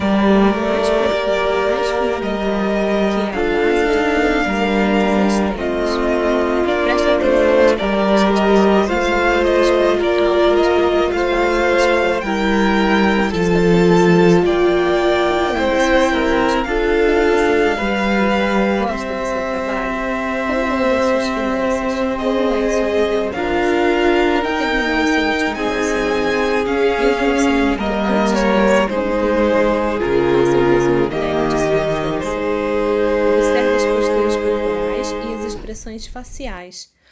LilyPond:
<<
  \new Staff \with { instrumentName = "violin" } { \time 4/4 \tempo 4 = 54 d''2 dis''4 f''4~ | f''4 dis''4 d''8 c''8 d''8 dis''8 | f''8 dis''8 d''8 dis''8 f''4 g''4 | a''4 g''2 f''4~ |
f''4 e''2. | dis''4 f''4 g''4 gis''4 | f''4 dis''8 cis''8 c''4 ais'4 | dis''4 c''2. | }
  \new Staff \with { instrumentName = "violin" } { \time 4/4 ais'2. a'4 | ais'4 f'2 ais'4 | c''4 ais'4 c''4 ais'4 | a'4 d''4 c''8 ais'8 a'4 |
b'4 c''2.~ | c''4 ais'2 gis'4~ | gis'4 ais'4 gis'2 | g'4 gis'2. | }
  \new Staff \with { instrumentName = "viola" } { \time 4/4 g'2. f'8 dis'8 | d'4 c'4 d'4 g'4 | f'2. e'4 | f'2 e'4 f'4 |
g'1 | gis'4 f'4 dis'2 | cis'4 ais4 dis'4 f'4 | ais8 dis'2.~ dis'8 | }
  \new Staff \with { instrumentName = "cello" } { \time 4/4 g8 a8 ais4 g4 d'4 | g4 a4 ais8 a8 g4 | a4 ais4 a4 g4 | f4 ais4 c'4 d'4 |
g4 c'2.~ | c'4 d'4 dis'4 c'4 | cis'4 g4 gis4 cis4 | dis4 gis2. | }
>>